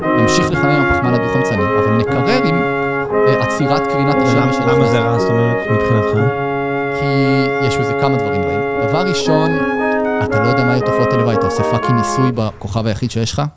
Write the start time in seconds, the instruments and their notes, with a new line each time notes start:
0.00 tuba D#3, trombone C4, horn F#4, trumpet D#5
0.51 tuba C#3, trombone C#4, horn F4, trumpet F5
1.02 tuba F#3, horn A#4, trumpet D#5
1.54 tuba G#3, trombone C4, horn G#4
2.06 tuba C#3, trombone C#4, trumpet F5
3.10 tuba G#3, trombone C4, trumpet D#5
3.59 tuba C#4, trombone C#4, trumpet F5
4.12 tuba C4
4.63 tuba A#3, horn A#4
5.14 tuba F#3, trumpet D#5
5.63 tuba G#3, trombone C4, horn G#4
6.16 tuba C#3, trombone C#4, trumpet F5
8.74 tuba C#4
9.24 tuba C4, trombone D#4, trumpet G#5
9.50 trombone C#4
9.79 trombone D#4
10.03 trumpet F#5
10.28 tuba C#4, trombone C#4, trumpet F5
10.77 tuba G#3, trombone C4, trumpet D#5
11.29 tuba A#3, trombone C#4, trumpet C#5
11.55 trombone D#4, horn G4
11.80 tuba G#3, trombone F4, horn G#4